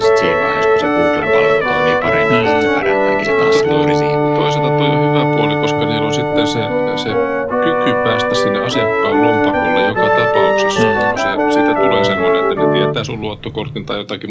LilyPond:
<<
  \new Staff \with { instrumentName = "trumpet" } { \time 4/4 \tempo 4 = 148 e''2 fis''4 e''4 | d''4 e''4 fis''4 e''4~ | e''4 fis''2.~ | fis''1~ |
fis''2~ fis''8 d''4.~ | d''4. e''4 fis''4 g''8~ | g''8 a''4 ais''4 a''4 g''8 | fis''8 g''8 e''2 d''4 | }
  \new Staff \with { instrumentName = "horn" } { \time 4/4 cis''2 d''4 cis''4 | b'4 a'2 b'4 | a'1~ | a'1~ |
a'8 b'4 cis''4 b'4.~ | b'4. a'2 b'8~ | b'8 d''2 cis''8 d''8 e''8 | a'4 b'4 a'8 g'8 fis'4 | }
  \new Staff \with { instrumentName = "trombone" } { \time 4/4 a'1 | fis'4 e'4 d'8 cis'8 d'4 | cis'4 d'2.~ | d'1~ |
d'4. cis'4 fis'4.~ | fis'8 g'4 e'4 d'4.~ | d'8 a'4. g'4 fis'8 e'8 | d'2 cis'4 a4 | }
  \new Staff \with { instrumentName = "tuba" } { \time 4/4 a8 b8 cis'8 a8 d'4 a4 | b4 cis'4 d'4 g4 | a4 d2.~ | d2.~ d8 d'8~ |
d'8 b4 ais4 b4.~ | b4. cis'4 d'4 b8~ | b8 fis4 g4 a8 b8 cis'8 | d'4 g4 a4 d4 | }
>>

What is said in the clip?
sitten siinä vaiheessa, kun se Googlen palvelu toimii paremmin, mm. niin se pärähtääkin se taas no, luuri siihen. Toisaalta toi on hyvä puoli, koska niillä on sitten se, se kyky päästä sinne asiakkaan lompakolle joka tapauksessa. Mm. kun se, siitä tulee semmoinen, että ne tietää sun luottokortin tai jotakin